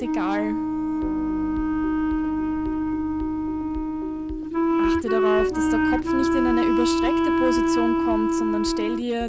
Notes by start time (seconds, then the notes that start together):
0.00 D#4
4.51 E4
5.05 F#4
5.50 D#4
6.03 E4